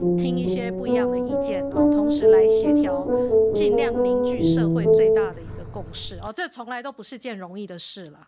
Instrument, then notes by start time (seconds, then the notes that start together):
tuba
0.00 F3
0.44 F#3
0.86 B3
1.28 C#4
1.75 D4
2.20 A3
2.63 D4
2.83 C#4
3.07 B3
3.29 A3
3.52 G#3
3.71 A#3
3.93 B3
4.39 E3
4.84 A3